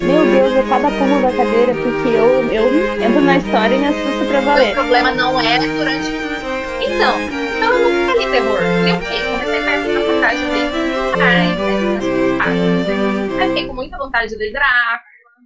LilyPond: <<
  \new Staff \with { instrumentName = "violin" } { \time 4/4 \tempo 4 = 140 cis''4 c''8 cis''8 dis''8 cis''8 c''4 | ais'2 c''4 cis''4 | dis''2 f''2 | g''1 |
gis''4 g''4 f''4 e''4 | f''4 g''4 f''4 d''4 | g''8 f''8 e''4 d''2 | c''4 d''2 c''4 | }
  \new Staff \with { instrumentName = "violin" } { \time 4/4 gis'2 ais'4 gis'4 | g'2 gis'2 | ais'4 c''2 ais'4~ | ais'2. c''4~ |
c''4 ais'4 gis'8 ais'8 c''4~ | c''4 d''2 a'4 | d''4. c''4. b'4 | g'4 a'4 g'2 | }
  \new Staff \with { instrumentName = "viola" } { \time 4/4 f'4 dis'2.~ | dis'2. f'4 | dis'2. d'4 | dis'1 |
f'8 dis'8 cis'8 dis'8 f'4 g'4 | a'4 ais'4 a'8 g'8 f'8 e'8 | d'4 e'8 g'8 a'8 d'8 g'8 f'8 | e'4 c'4 b4 e'4 | }
  \new Staff \with { instrumentName = "cello" } { \time 4/4 f8 g8 gis4 g4 gis4 | dis2 gis4 g8 f8 | g4 gis2 ais4 | dis2 dis'8 d'8 c'8 ais8 |
gis4 ais8 c'8 cis'4 c'4 | f4 ais8 c'8 d'4. c'8 | b4 c'4 f4 g4 | c4 f4 g4 c4 | }
>>